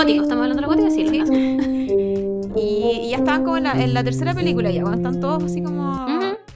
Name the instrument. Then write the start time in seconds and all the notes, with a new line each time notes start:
tuba
0.00 D4
0.66 D#4
1.26 C4
1.87 G3
2.53 G#3
2.81 A#3
3.16 C4
3.72 C3
4.39 F3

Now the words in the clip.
góticos. ¿Estamos hablando de los góticos? Sí, los Sí. Nazgûl. y, y ya estaban como en la, en la tercera película ya cuando están todos así como